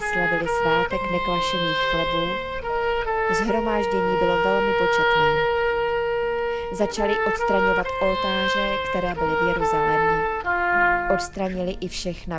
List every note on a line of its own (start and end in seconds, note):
0.00 0.43 G#4
0.45 0.88 A#4
0.90 2.62 C5
2.62 3.05 A#4
3.05 3.46 A4
3.46 6.94 A#4
6.96 7.39 A4
7.39 7.82 A#4
7.84 9.14 C5
9.16 9.59 A#4
9.60 10.43 A4
10.43 11.30 F4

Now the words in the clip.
slavili svátek nekvašených chlebů. Zhromáždění bylo velmi početné. Začali odstraňovat oltáře, které byly v Jeruzalémě. Odstranili i všechna